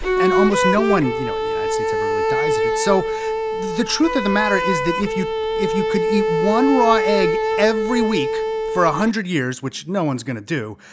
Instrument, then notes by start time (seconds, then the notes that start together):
violin
0.04 F#4
0.51 B4
0.76 G4
1.02 A4
4.02 B4
5.04 A4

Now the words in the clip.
and almost no one, you know, in the United States ever really dies of it. So the truth of the matter is that if you if you could eat one raw egg every week for 100 years, which no one's going to do,